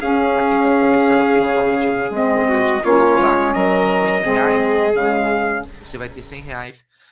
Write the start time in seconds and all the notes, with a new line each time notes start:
0.00 C#4 G#4 F5
1.39 C#3
2.10 G#3 C4 D#5
2.47 F#4
2.81 A#3 C#4 F4 C#5
3.19 G#3
3.53 F#3 A#4 D#5
4.20 C4 G#4
4.26 G#3
4.92 C#3 G#3 F5